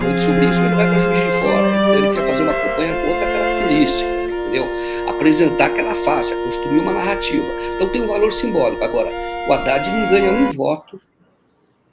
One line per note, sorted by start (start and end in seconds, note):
0.00 1.41 F3
0.00 0.71 C4
0.00 0.71 G#4
0.00 1.44 F5
0.71 1.42 G#4
0.71 1.75 C5
1.42 2.13 G3
1.42 2.86 G4
1.42 2.15 D5
1.75 2.11 D5
2.14 2.49 C4
2.14 4.28 C5
2.14 2.87 E5
2.51 2.87 A#3
2.87 4.29 A3
2.87 9.83 F4
2.87 4.27 F5
4.27 10.18 A#3
4.27 10.19 A#4
4.27 9.09 D5
9.09 10.51 F5
9.83 10.51 C#4
10.20 10.51 G#3
10.20 10.51 B4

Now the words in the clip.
muito sobre isso, mas ele vai para Juiz de Fora. Então ele quer fazer uma campanha com outra característica, entendeu? Apresentar aquela farsa, construir uma narrativa. Então tem um valor simbólico. Agora, o Haddad não ganha um voto